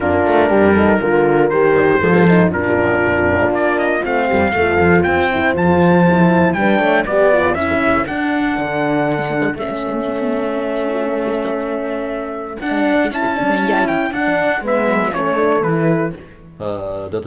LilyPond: <<
  \new Staff \with { instrumentName = "trumpet" } { \time 4/4 \tempo 4 = 119 ais'2. c''4~ | c''4 ais'2 d''8 dis''8 | f''2 g''4 a''4~ | a''4 g''4 d''4 e''4 |
fis''2. e''4~ | e''1~ | e''4 fis''4 a''4. g''8 | fis''4 e''4 cis''4 b'4 | }
  \new Staff \with { instrumentName = "horn" } { \time 4/4 f'4 g'8 a'8 ais'2 | a'4 f'2.~ | f'8 g'8 a'4 c''2~ | c''4 b'8 cis''8 d''4 a'4~ |
a'1~ | a'1~ | a'1~ | a'4 b'4 a'2 | }
  \new Staff \with { instrumentName = "horn" } { \time 4/4 d'4. dis'8 f'4 g'4 | f'8 dis'8 d'2. | c'4 f'4. e'8 f'4 | e'4 d'4 g'8 f'8 e'4 |
d'2. cis'4~ | cis'1~ | cis'4 d'4 e'8 d'8 e'4 | d'4 b4 cis'8 d'8 e'4 | }
  \new Staff \with { instrumentName = "cello" } { \time 4/4 ais8 a8 g4 d4 dis4 | f4 ais,2 ais4 | a8 g8 a8 f8 c'4 f4~ | f4 g8 a8 b4 cis'4 |
d'4 d2 a4~ | a1~ | a4 d'4 cis'2 | d'4 gis4 a4 e4 | }
>>